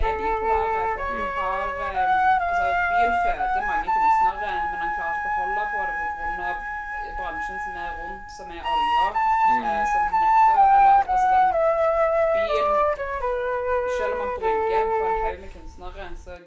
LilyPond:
\new Staff \with { instrumentName = "flute" } { \time 4/4 \tempo 4 = 125 a'2 cis''2 | fis''4 f''2 fis''8 gis''8 | a''4 gis''2.~ | gis''1~ |
gis''2 ais''4 a''4 | gis''4 a''4 g''4 fis''4 | e''2 d''4 cis''8 b'8~ | b'2 a'2 | }